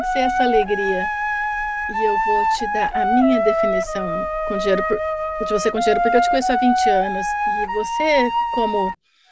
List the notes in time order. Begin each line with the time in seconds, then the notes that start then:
0.00 F#5
0.65 G#5
1.92 A5
2.57 G#5
2.91 F#5
3.21 E5
3.85 D#5
5.74 F5
6.39 F#5
7.02 G#5
7.66 A#5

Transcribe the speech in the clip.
que ser essa alegria. E eu vou te dar a minha definição com dinheiro de você com dinheiro, porque eu te conheço há 20 anos e você, como